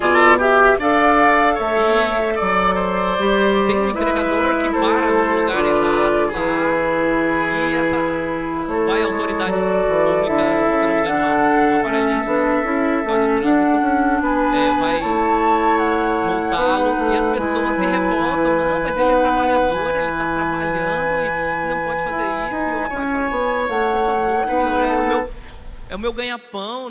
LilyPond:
<<
  \new Staff \with { instrumentName = "flute" } { \time 4/4 \tempo 4 = 76 d''8 e''8 f''4 e''4 d''4~ | d''4 e''4 c''4 d''4 | b'2. cis''4 | d''4 e''4 fis''4 e''4~ |
e''4 fis''4 gis''4 a''4 | fis''2 gis''2 | fis''4 gis''2.~ | gis''2 fis''2 | }
  \new Staff \with { instrumentName = "oboe" } { \time 4/4 a'8 g'8 d''4 cis''4 d''8 c''8~ | c''4 b'4 a'4 b'4 | gis'2. a'4~ | a'1~ |
a'2 b'4 cis''4~ | cis''4 b'2.~ | b'1~ | b'4 cis''2 b'8 a'8 | }
  \new Staff \with { instrumentName = "clarinet" } { \time 4/4 f'8 g'8 a'2. | g'4 e'2 f'4 | e'1 | fis'4 e'4 d'4 cis'8 d'8 |
e'8 cis'8 d'2 e'4~ | e'4 dis'4 e'2 | dis'4 e'2.~ | e'2. dis'4 | }
  \new Staff \with { instrumentName = "bassoon" } { \time 4/4 b,4 d'4 a4 fis4 | g4 gis4 a4 d4 | e2. a8 gis8 | fis8 e8 d8 cis8 d4 a8 b8 |
cis'8 a8 d'8 cis'8 b4 a4~ | a4 b8 a8 gis8 fis8 e4 | b4 e2. | e'8 dis'8 cis'8 b8 a4 b4 | }
>>